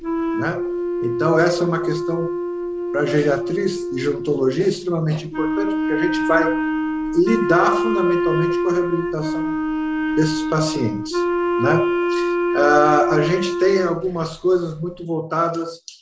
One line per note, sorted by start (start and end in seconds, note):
0.00 0.48 E4
0.48 5.31 F4
5.31 7.23 D#4
7.23 9.16 F4
9.17 11.10 D#4
11.10 14.00 F4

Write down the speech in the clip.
né? Então, essa é uma questão para a geriatria e gerontologia extremamente importante, porque a gente vai lidar fundamentalmente com a reabilitação desses pacientes, né? Uh, a gente tem algumas coisas muito voltadas